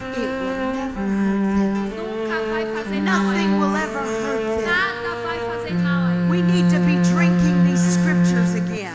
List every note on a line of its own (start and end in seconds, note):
0.00 0.94 C4
0.95 1.90 G3
1.90 2.85 A3
2.85 3.80 G3
3.80 4.75 A3
4.77 5.68 A#3
5.68 8.77 F3